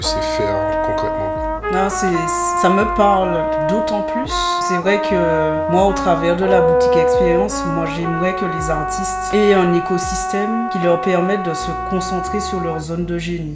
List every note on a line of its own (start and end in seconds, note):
0.04 1.62 D#4
1.62 1.89 G#4
1.90 2.13 F#4
2.13 3.20 F4
3.20 4.27 D#4
4.28 4.82 F4
4.85 5.87 D#4
5.87 6.40 C#4
6.44 7.48 B3
7.48 8.02 C#4
8.03 12.84 F#4